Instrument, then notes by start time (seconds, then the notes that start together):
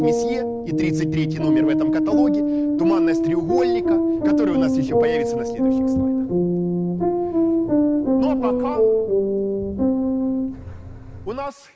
tuba
0.00 A#3
0.68 D#3
1.38 D#4
2.09 D4
2.77 E4
3.48 F4
3.84 E4
4.20 D4
4.52 C4
4.90 A#3
5.58 C4
6.29 F3
7.00 F4
7.31 E4
7.68 D4
8.05 C4
8.39 B3
8.74 A3
9.07 G3
9.78 C4